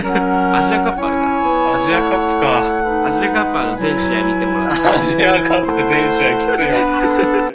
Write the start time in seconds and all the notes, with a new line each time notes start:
0.00 F#3 C#4 A#4 F#5
0.95 C#4 E4 C#5 G#5
1.41 B3
1.88 A3 F#5
2.83 D#4 B4
3.31 G#3
3.76 F#3 E4 G#5
4.72 E3
5.63 A3 C5 F#5
6.57 B3 D4 B4
7.03 A4